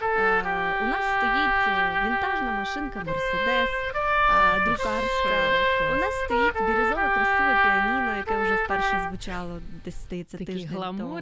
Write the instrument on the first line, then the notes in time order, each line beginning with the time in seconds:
oboe
0.00 A4
0.43 G4
3.06 C5
3.93 D5
4.78 C5
6.29 A#4
6.54 A4
6.95 G4
8.26 A4
8.69 G4